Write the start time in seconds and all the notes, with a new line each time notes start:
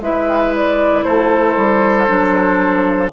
0.00 G#3 E4 B4 E5
0.55 D5
1.03 A3 A4 C5
1.56 G3
2.07 F#3 D4